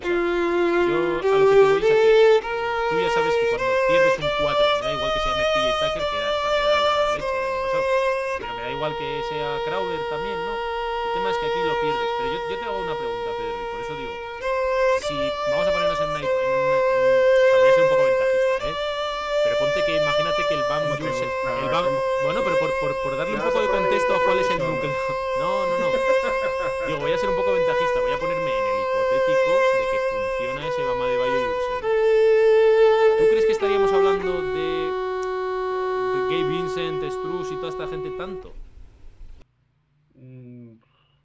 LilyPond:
\new Staff \with { instrumentName = "violin" } { \time 4/4 \tempo 4 = 50 f'4 g'8 a'8 ais'4 c''8 d''8 | dis''4 d''4 c''4 ais'4~ | ais'1 | c''8 d''4 c''2 d''8~ |
d''4. c''2 b'8~ | b'8 c''2 b'4 c''8~ | c''4. b'4 a'4. | g'8 fis'2.~ fis'8 | }